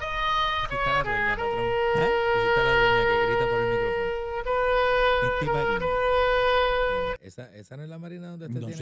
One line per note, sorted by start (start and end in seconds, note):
0.00 0.68 D#5
0.69 1.04 C#5
1.04 1.37 G#4
1.37 4.43 A#4
4.45 5.45 B4
5.45 5.80 A#4
5.80 7.16 B4